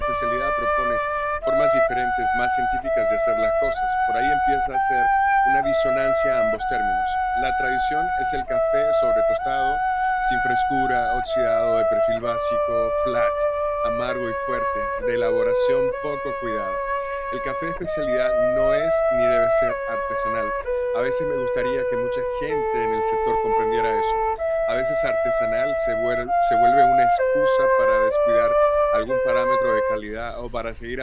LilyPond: \new Staff \with { instrumentName = "flute" } { \time 4/4 \tempo 4 = 64 d''4. e''8 fis''4 e''4 | fis''4 g''4 e''4 fis''4~ | fis''4 e''4 fis''2 | e''4 d''2 cis''4 |
b'4 cis''2 dis''4 | e''4 cis''4 b'2 | a'2 e''2 | f''4 c''4 d''4 c''4 | }